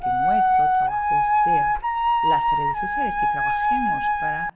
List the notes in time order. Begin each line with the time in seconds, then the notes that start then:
0.00 F#5
0.87 G#5
1.82 A#5
2.73 G#5